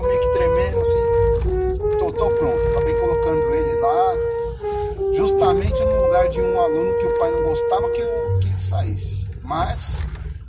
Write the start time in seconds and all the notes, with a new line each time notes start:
0.00 B4
0.73 A#4
1.44 F#4
1.79 G#4
2.13 A#4
4.60 G#4
4.96 G4
5.70 C5
6.34 A#4